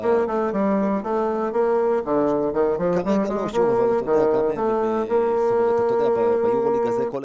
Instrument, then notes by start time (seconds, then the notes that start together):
bassoon
0.02 A#3
0.27 A3
0.52 G3
1.03 A3
1.52 A#3
2.05 D3
2.53 D#3
2.78 F3
3.04 G3
3.28 G#3
3.52 A#3
4.05 D#3
4.55 A3
5.08 A#3